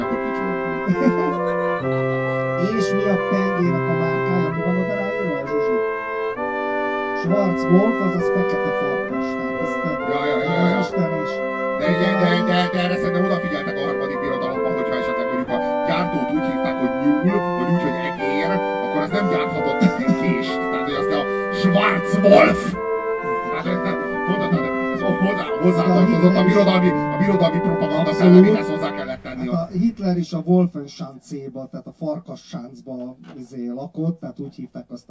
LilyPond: <<
  \new Staff \with { instrumentName = "trumpet" } { \time 4/4 \tempo 4 = 66 c''4. d''8 e''4 d''4 | c''4 e''4 c''4 d''4 | e''4 d''4 e''4 f''4 | e''4 dis''8 d''2~ d''8 |
c''4 g''2 a''4 | g''4 f''4 e''4 d''4~ | d''4 c''4 d''4 e''8 d''8 | c''2 b'2 | }
  \new Staff \with { instrumentName = "horn" } { \time 4/4 g'4 a'8 b'8 c''4 b'4 | g'4 b'4 a'4 g'4~ | g'2. a'8 b'8 | c''2. b'4 |
c''4 d''4 c''2 | b'4 a'4 g'8 a'8 b'4~ | b'4 a'4 g'2 | a'2 g'2 | }
  \new Staff \with { instrumentName = "trombone" } { \time 4/4 e'4 f'4 g'4. f'8 | e'2. d'4 | c'4 b4 c'4. d'8 | e'8 c'8 a'4 g'4. f'8 |
e'4 d'4 e'4 f'8 e'8 | d'4 c'8 d'8 e'8 fis'8 g'4~ | g'4 e'8 f'8 e'8 d'8 c'8 d'8 | e'4 d'2. | }
  \new Staff \with { instrumentName = "tuba" } { \time 4/4 c'4 f4 c4 g4 | c4 gis4 a4 b4 | c'4 g4 c'8 b8 a4 | g4 fis4 g2 |
a4 b4 c'4 f4 | g4 a8 b8 c'4 g4~ | g4 a4 b4 c'8 b8 | a8 g8 f8 d8 g2 | }
>>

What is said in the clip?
akkor kicsorbul. És mi a pengének a márkája? Mi van oda ráírva, a Zsuzsi? Schwarzwolf, azaz fekete farkas. Tehát ezt ja, ja, ja, ja, ja. Isten is. De, de, de, de, de erre szerintem odafigyeltek a harmadik birodalomban, hogyha esetleg mondjuk a gyártót úgy hívták, hogy nyúl, vagy úgy, hogy egér, akkor az nem gyárthatott egy kést. Tehát, hogy azt a Schwarzwolf tehát mondta, tehát ez hozzá, hozzátartozott a, a, birodalmi, a birodalmi propaganda szelleméhez hozzá kellett tenni. Hát a Hitler is a Wolfenschanzéba, tehát a Farkassáncba izé lakott, tehát úgy hívták azt